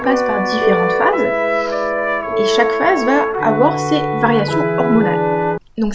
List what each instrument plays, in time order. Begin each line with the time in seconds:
0.00 tuba B3, trombone F#4, horn B4, trumpet D5
0.59 tuba A3
1.12 tuba G#3, trombone E4, trumpet E5
1.71 trumpet D5
2.22 tuba A3, horn A4, trumpet C#5
3.33 tuba D3, trombone F#4, trumpet B4
4.47 tuba E3, trombone E4, horn G#4
5.00 trombone D4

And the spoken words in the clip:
passe par différentes phases. Et chaque phase va avoir ses variations hormonales. Donc